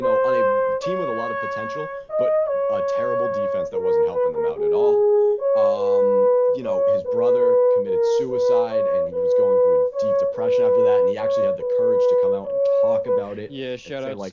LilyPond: \new Staff \with { instrumentName = "horn" } { \time 4/4 \tempo 4 = 145 c''2 cis''2~ | cis''4 dis''4 cis''2~ | cis''4 ais'4 b'8 ais'8 gis'4~ | gis'4 cis''4 b'2 |
cis''4 b'2 ais'4 | b'4 cis''4 b'2 | cis''4 b'2 cis''4 | b'2 cis''4. b'8 | }